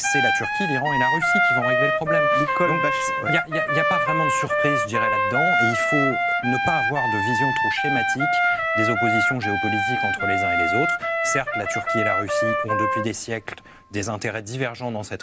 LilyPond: \new Staff \with { instrumentName = "trumpet" } { \time 4/4 \tempo 4 = 147 g''4 gis''4 ais''4 f''4 | dis''4 d''4 c''2 | f''8 dis''8 d''4 c''4 d''4 | c''4 f''4 e''4 f''8. g''16~ |
g''4 a''2 g''4 | f''4 e''4 f''4 g''4~ | g''4 f''2 e''4 | d''16 f''16 e''16 f''16 e''4 d''4 c''4 | }